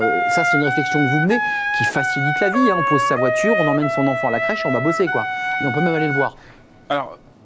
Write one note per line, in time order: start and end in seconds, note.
0.00 0.63 F5
0.63 1.26 F#5
1.29 1.92 G#5
1.93 2.53 F#5
2.53 3.16 C#5
3.16 3.79 D#5
3.81 5.05 E5
5.05 6.32 F#5